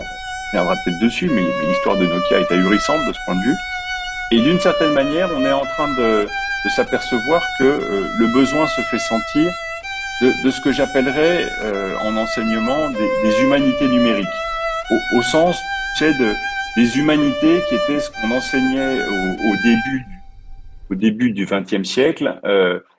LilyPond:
\new Staff \with { instrumentName = "violin" } { \time 4/4 \tempo 4 = 96 fis''2 cis''4 d''4 | e''4 fis''2 d''4 | dis''4 e''4 g''4 fis''4~ | fis''8 e''2.~ e''16 g''16~ |
g''8. fis''2 e''4~ e''16~ | e''8. c''4 d''4 e''4 fis''16~ | fis''8. g''2~ g''8. d''8~ | d''4 g''4 fis''4 g''4 | }